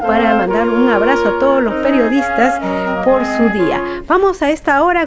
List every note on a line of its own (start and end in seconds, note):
0.00 0.45 A3
0.00 0.47 C4
0.00 0.48 C5
0.00 0.47 F5
0.45 1.63 A#3
0.45 1.65 F4
0.45 1.89 A#4
0.45 1.62 C#5
1.62 2.12 C4
1.62 2.12 D#4
1.62 2.10 D#5
1.89 2.59 G#4
2.12 2.60 C#4
2.12 2.83 C#4
2.12 2.59 F5
2.59 3.09 F#3
2.59 3.06 A#4
2.59 3.54 D#5
2.83 2.94 C4
2.94 3.06 A#3
3.06 3.54 G#3
3.06 3.54 C4
3.06 4.00 G#4
3.54 4.01 C#3
3.54 4.03 F4
3.54 4.03 C#5